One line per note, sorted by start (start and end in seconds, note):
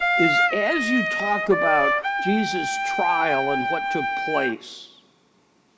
0.00 0.49 F5
0.49 1.49 D#5
1.50 2.01 D5
2.03 4.54 G5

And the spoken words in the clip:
is as you talk about Jesus' trial and what took place,